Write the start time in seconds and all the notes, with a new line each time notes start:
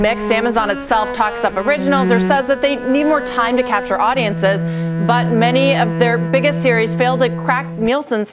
0.00 G#3
0.58 C#4
0.90 B3
1.19 A#3
1.50 G#3
1.76 F#3
2.36 B3
4.14 E3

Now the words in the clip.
mixed. Amazon itself talks up originals or says that they need more time to capture audiences, but many of their biggest series fail to crack Nielsen's